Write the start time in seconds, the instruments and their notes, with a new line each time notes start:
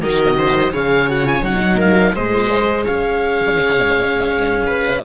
0.00 cello D#3, horn F#4, viola A#4, oboe D#5
0.37 viola C5
0.72 cello C#3, horn G#4, viola C#5, oboe F5
1.08 horn F#4, oboe F#5
1.22 horn F4, oboe G#5
1.41 cello F#3, horn D#4, oboe F#5
1.76 viola A#4, oboe F5
2.13 cello G#3, horn G#4, viola C5, oboe D#5
2.84 cello C#4, viola C#5, oboe F5
4.66 viola B4